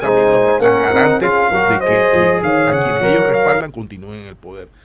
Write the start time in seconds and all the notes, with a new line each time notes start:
0.00 G#3 D#4 C5 G#5
0.59 A#3 C#4 A#4 F#5
0.91 C4 D#4
1.20 C#4 F4 G#4 F5
1.50 F#3 F#4 A#4
1.79 G#4 C5 D#5
2.13 F3
2.42 D#3 C#5 F5
2.71 C#3 F#5
3.00 F#3 A#4
3.33 F5